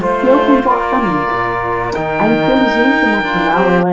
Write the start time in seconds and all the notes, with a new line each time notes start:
0.00 A3 F4 C5
0.63 A#3 A#4 D5
1.32 A#2
1.94 D#3 D#4 G5
2.57 D#4
3.21 D4 F4
3.53 C4 G4 C5